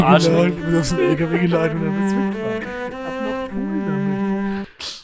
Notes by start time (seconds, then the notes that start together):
0.00 D3
0.60 D4
0.87 C4
1.19 A#3
1.49 A3
1.75 G3
2.32 A3
2.64 B3
2.91 C4
3.50 G3